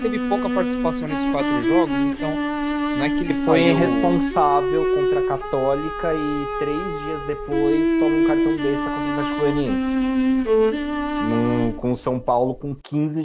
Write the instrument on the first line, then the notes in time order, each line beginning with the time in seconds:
viola
0.00 B3
1.08 C#4
1.39 D4
1.62 E4
1.86 C#4
2.19 D4
3.25 C#4
4.31 F#4
5.40 G#4
7.51 E4
8.58 D4
9.65 C4
10.45 A3
10.72 D4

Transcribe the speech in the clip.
teve pouca participação nesses quatro jogos, então não é que ele, ele foi saiu... irresponsável contra a Católica e três dias depois toma um cartão besta contra o Atlético Goianiense. Num, com o São Paulo com 15